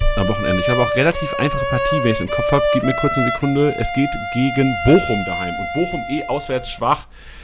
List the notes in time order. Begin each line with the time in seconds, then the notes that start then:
0.00 D5
1.12 C#5
2.27 D5
2.83 E5
3.41 F5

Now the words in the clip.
am Wochenende? Ich habe auch relativ einfache Partie, wenn ich es im Kopf habe. Gib mir kurz eine Sekunde. Es geht gegen Bochum daheim. Und Bochum eh auswärts schwach.